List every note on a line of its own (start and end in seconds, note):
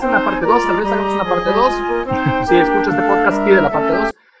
0.00 0.42 C4
0.00 0.43 D#4
0.00 0.40 C5
0.00 0.21 G5
0.22 0.42 G#5
0.40 0.62 A#3
0.40 0.82 F4
0.40 0.82 D5
0.40 1.24 A#5
0.62 0.82 G#3
0.82 1.23 G3
0.82 1.23 G4
0.82 2.06 D#5
1.24 1.44 F3
1.24 1.44 G#4
1.24 2.06 G#5
1.44 1.63 G3
1.44 1.65 G4
1.63 1.84 G#3
1.63 2.06 F4
1.87 2.04 A#3
2.04 2.45 C4
2.04 2.46 D#4
2.04 2.46 C5
2.04 2.89 G5
2.46 2.87 A#3
2.46 3.70 D4
2.46 2.86 G4
2.86 3.28 A3
2.86 3.28 A4
2.86 3.29 F5
3.28 3.69 G3
3.28 3.71 A#4
3.28 4.11 E5
3.70 4.11 A3
3.70 4.11 C#4
3.70 3.91 A4
3.91 4.11 G4